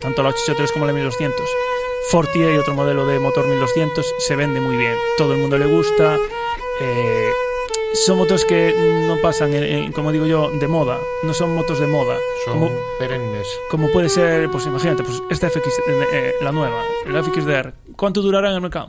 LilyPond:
\new Staff \with { instrumentName = "violin" } { \time 4/4 \tempo 4 = 109 ais'2 b'2 | cis''4 b'2. | ais'2 gis'4. ais'8 | b'2 a'2~ |
a'2 b'2~ | b'1~ | b'4 a'8 g'8 fis'2 | b'2 ais'4 fis'4 | }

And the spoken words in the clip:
tanto la 883 como la 1200. Fortier y otro modelo de motor 1200 se vende muy bien, todo el mundo le gusta. Eh, son motos que no pasan, en, como digo yo, de moda. No son motos de moda. Son perennes. Como puede ser, pues imagínate, pues esta FX, eh, la nueva, la FXDR. ¿Cuánto durará en el mercado?